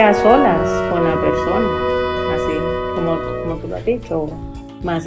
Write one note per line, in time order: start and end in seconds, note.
0.00 0.46 A#3
0.00 3.57 F#4
0.00 0.48 C#5
0.00 0.49 F#5
0.48 0.95 F#3
0.48 0.94 A#4
0.48 0.92 E5
0.92 3.58 B3
0.92 3.58 B4
0.92 3.56 D#5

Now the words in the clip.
a solas con la persona, así como, como tú lo has dicho más